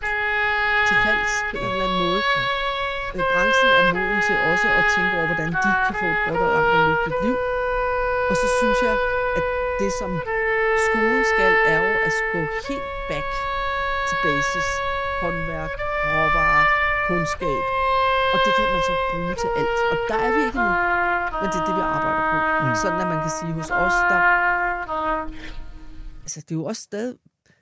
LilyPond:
\new Staff \with { instrumentName = "oboe" } { \time 4/4 \tempo 4 = 76 gis'2 cis''2 | c''4 gis'2 fis'8 gis'8 | ais'4 b'2.~ | b'4 a'2. |
cis''1 | d''2 c''2~ | c''8 ais'4 a'8 f'4 dis'4~ | dis'2 f'4. dis'8 | }